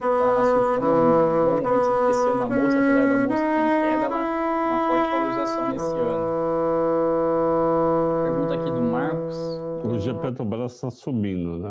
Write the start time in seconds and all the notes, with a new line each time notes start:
0.00 B3
0.79 E3
1.63 B3
2.49 C#4
3.28 D#4
4.09 E4
5.76 E3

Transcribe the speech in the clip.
Está surfando um bom momento esse ano na bolsa, apesar da bolsa estar tá em queda, ela tem uma forte valorização nesse ano. Pergunta aqui do Marcos. Hoje a Petrobras está subindo, né?